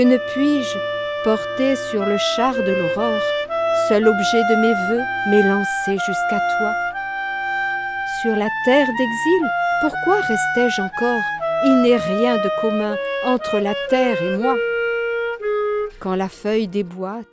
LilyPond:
\new Staff \with { instrumentName = "clarinet" } { \time 4/4 \tempo 4 = 121 d''1 | e''4 c''4 d''4 e''4 | f''2 g''2 | f''2 g''2~ |
g''4 a''4 ais''4 f''4 | fis''2 gis''4 e''4 | dis''2 cis''4 dis''8 cis''8 | c''4 ais'2 gis'4 | }